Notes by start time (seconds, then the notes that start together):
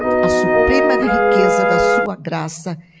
0.00 B3 D#4 F#4 D#5
0.53 A#3
1.01 G#3 G#4 B4 F5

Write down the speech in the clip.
a suprema riqueza da sua graça